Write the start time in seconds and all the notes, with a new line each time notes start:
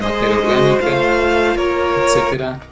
0.00 G#3 G#4 C5 D#5
0.43 F#4
0.80 A3 F4 F5
1.55 A#3 A#4 C#5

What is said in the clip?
materia orgánica, etcétera,